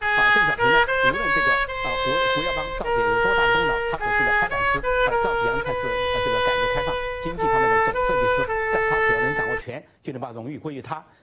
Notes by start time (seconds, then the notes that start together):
0.01 G#4
0.58 A#4
0.87 C5
1.12 C#5
1.67 C5
2.84 A#4
3.99 G#4
4.50 C#5
4.83 B4
5.10 A#4
5.64 B4
7.37 A4
7.94 B4
8.47 A4